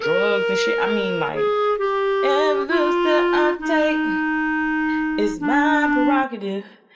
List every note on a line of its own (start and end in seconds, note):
0.00 1.32 A#4
1.33 1.77 G#4
1.77 2.67 G4
2.68 3.57 F4
3.58 5.37 D#4
5.38 6.24 D4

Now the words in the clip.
drugs and shit, I mean like every look that I take is my prerogative.